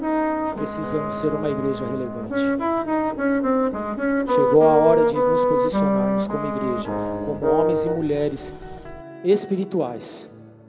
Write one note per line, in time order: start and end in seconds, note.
0.00 0.55 D#4
0.55 2.27 G#3
2.29 2.57 C#4
2.59 2.85 E4
2.85 3.14 D#4
3.17 3.42 C#4
3.42 3.70 C4
3.72 3.96 G#3
3.96 4.25 C#4
4.26 4.55 B3
4.59 5.13 A#3
5.13 5.70 B3
5.71 6.27 G3
6.27 6.84 G#3
6.85 7.41 G#2
7.41 7.98 D#3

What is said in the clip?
Precisamos ser uma igreja relevante. Chegou a hora de nos posicionarmos como igreja, como homens e mulheres espirituais,